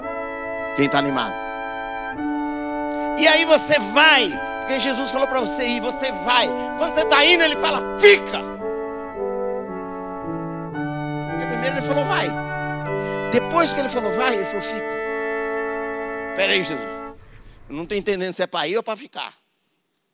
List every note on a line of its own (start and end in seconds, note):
0.00 2.14 C#4
0.00 2.14 E4
0.00 6.43 A4
0.00 1.08 E5
1.08 2.15 G5
2.14 4.28 D4
2.14 4.29 D4
2.14 4.29 F#5
4.29 5.37 C#4
4.29 5.36 E4
4.29 5.37 G5
5.37 8.58 D4
5.37 5.89 D4
5.37 7.52 F#5
5.89 6.41 C#4
6.41 6.94 B3
6.41 8.58 B4
6.96 7.50 A3
7.52 8.58 G3
7.52 10.73 E5
8.58 9.12 A3
8.58 9.14 C#4
8.58 11.25 A4
9.13 9.67 G3
9.13 9.65 B3
9.65 10.20 F#3
9.65 10.72 C#4
10.23 10.71 E3
10.71 11.24 D3
10.71 15.02 D4
10.71 12.85 F#5
11.25 11.79 E3
11.25 11.79 G4
11.79 12.86 D3
11.79 12.33 A4
12.33 12.84 F#4
12.84 13.92 G3
12.84 13.91 B4
12.84 13.38 E5
13.39 13.65 F#5
13.65 13.91 G5
13.92 17.14 A3
13.92 17.15 A4
13.92 17.13 E5
15.02 17.17 C#4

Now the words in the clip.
Quem está animado? E aí você vai, porque Jesus falou para você ir, você vai. Quando você está indo, ele fala, fica. Porque primeiro ele falou, vai. Depois que ele falou, vai, ele falou, fica. Espera aí, Jesus. Eu não estou entendendo se é para ir ou para ficar.